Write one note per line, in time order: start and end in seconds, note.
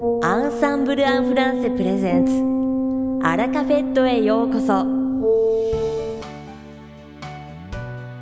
0.00 1.03 A#3
1.04 2.07 B3
2.09 5.20 C4
5.20 6.22 A3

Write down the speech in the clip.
アンサンブル・アン・フランセプレゼンツアラカフェットへようこそ